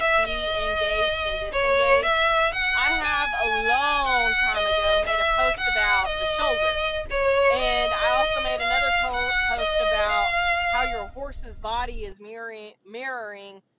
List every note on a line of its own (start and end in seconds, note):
0.00 0.25 E5
0.25 1.51 D#5
1.52 2.02 C#5
2.02 2.52 E5
2.52 3.03 F#5
3.03 4.04 G#5
4.05 4.54 F#5
4.54 5.04 D#5
5.06 5.56 E5
5.57 6.04 F#5
6.04 7.05 D#5
7.10 7.58 C#5
7.58 8.58 D#5
8.58 9.09 F5
9.13 9.58 F#5
9.58 10.08 D#5
10.08 11.09 F5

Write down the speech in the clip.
see engaged and disengaged. I have a long time ago made a post about the shoulder and I also made another po- post about how your horse's body is mirroring mirroring